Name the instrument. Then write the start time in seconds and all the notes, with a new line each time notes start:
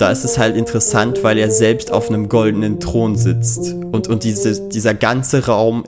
tuba
0.00 C4
0.23 A#3
0.85 G#3
1.09 G3
1.44 A3
1.87 A#3
2.28 D#3
2.69 F3
3.13 A#2
3.56 F3
3.94 F#3
4.34 G3